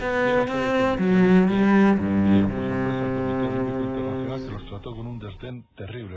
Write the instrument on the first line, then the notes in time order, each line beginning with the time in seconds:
cello
0.00 B3
0.47 C4
0.98 F#3
1.47 G3
1.98 G2
2.48 C3